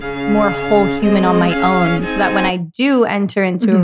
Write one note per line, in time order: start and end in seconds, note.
0.00 1.01 C#3
0.00 1.01 C#4
0.00 2.50 G#4
0.00 1.01 F5
1.01 1.51 G#3
1.01 1.52 C4
1.01 1.48 D#5
1.48 2.02 C#4
1.48 2.03 C#4
1.48 1.99 F5
2.02 2.50 C4
2.02 2.50 D#4
2.02 2.50 G#5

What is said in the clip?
more whole human on my own so that when I do enter into a Mhm.